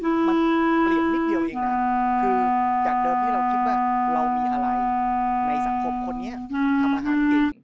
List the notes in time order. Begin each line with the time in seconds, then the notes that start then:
0.00 E4
1.50 B3
6.50 C#4
7.01 D4